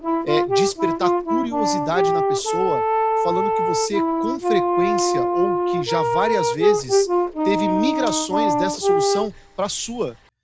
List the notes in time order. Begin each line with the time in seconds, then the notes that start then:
0.00 E4
0.24 F4
0.47 G4
0.75 E4
0.98 F4
1.22 E4
1.48 D4
1.91 G4
2.43 A4
3.89 E4
4.38 F4
5.86 A#4
6.56 G#4
6.87 G4
7.04 F4
7.32 D#4
8.28 D4
8.80 G4